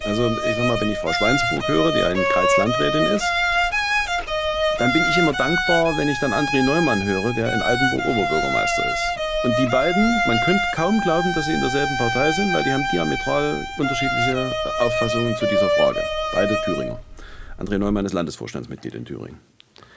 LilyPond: \new Staff \with { instrumentName = "violin" } { \time 4/4 \tempo 4 = 113 dis''2 f''4 dis''4 | cis''4 dis''4 f''4 gis''8. f''16 | dis''4 f''4 fis''4 gis''4~ | gis''2 fis''4 f''4~ |
f''4~ f''16 dis''4 f''4.~ f''16~ | f''16 g''2.~ g''8.~ | g''2 f''4 dis''4~ | dis''4 d''4 dis''2 | }